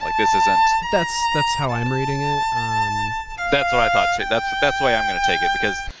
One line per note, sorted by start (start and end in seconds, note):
0.00 0.82 A5
0.82 1.67 A#5
1.69 3.37 A5
3.37 4.19 F5
4.19 5.88 G5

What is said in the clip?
Like this isn't. That's that's how I'm reading it. Um, That's what I thought too. That's that's the way I'm going to take it because